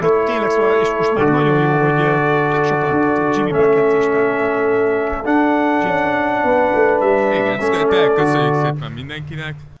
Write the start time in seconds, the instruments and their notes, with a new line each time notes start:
0.00 tuba A3, trombone E4, horn A4, trumpet C#5
1.18 tuba D3, trombone F#4, trumpet D5
2.90 tuba D4
3.49 tuba A3, trombone C#4, trumpet E5
5.25 trombone D4, tuba D4, trumpet F#5
5.85 tuba C#4
6.43 tuba B3, horn B4
6.74 tuba A3
7.00 tuba G3, trumpet E5
7.60 tuba A3, trombone C#4, horn A4
7.88 trumpet D5
8.17 tuba D3, trombone F#4